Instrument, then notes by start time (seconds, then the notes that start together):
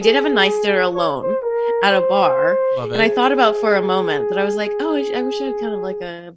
horn
0.00 G#4
0.91 C#5
1.21 C5
1.42 A#4
1.89 C5
2.81 G#4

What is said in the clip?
did have a nice dinner alone at a bar love it. and I thought about for a moment that I was like, "Oh, I, sh- I wish I had kind of like a